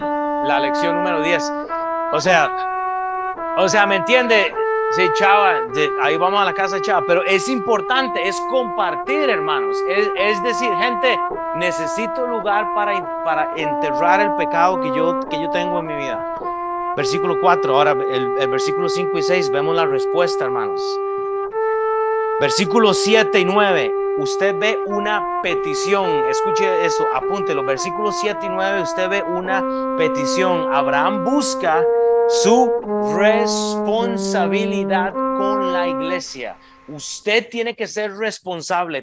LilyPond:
\new Staff \with { instrumentName = "trombone" } { \time 4/4 \tempo 4 = 53 d'4. e'8 fis'4 e'4 | a'4 g'2 f'4 | g'4 f'4 e'4 f'8 e'8 | d'4 c'8 d'8 e'8 f'8 g'4~ |
g'2. a'4 | g'2 f'8 g'8 a'4 | g'8 f'8 e'4 c'2 | ais4 gis4 g4 c'4 | }